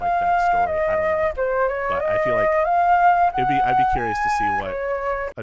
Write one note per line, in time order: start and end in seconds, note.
0.00 0.66 F5
0.66 1.32 D#5
1.36 1.68 C5
1.68 1.99 C#5
1.99 2.64 D#5
2.64 3.30 F5
3.31 3.95 F#5
3.95 4.61 G#5
4.64 5.30 C#5